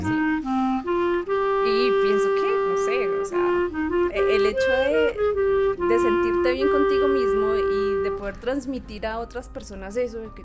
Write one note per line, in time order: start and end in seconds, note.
0.00 0.41 D#4
0.41 0.82 C4
0.83 1.24 F4
1.26 3.30 G4
3.30 3.70 F4
3.70 3.89 D#4
3.89 4.09 F4
4.14 4.52 G4
4.52 4.90 C5
4.90 5.11 A#4
5.14 5.34 G#4
5.34 5.75 G4
5.77 6.57 F4
6.57 8.22 G4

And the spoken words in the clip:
¿sí? Y pienso que, no sé, o sea, e- el hecho de, de sentirte bien contigo mismo y de poder transmitir a otras personas eso, de que